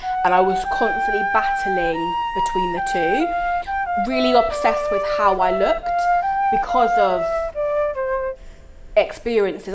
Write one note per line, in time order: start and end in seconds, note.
0.00 0.64 F#5
0.64 1.92 G5
1.92 2.76 A#5
2.76 3.19 G5
3.19 3.63 F5
3.66 3.85 G5
3.85 4.07 F5
4.09 4.50 E5
4.50 5.36 D5
5.37 5.80 E5
5.82 6.22 F5
6.22 6.65 G5
6.67 7.08 F5
7.08 7.51 E5
7.54 7.94 D5
7.94 8.37 C5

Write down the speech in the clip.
And I was constantly battling between the two, really obsessed with how I looked because of experiences.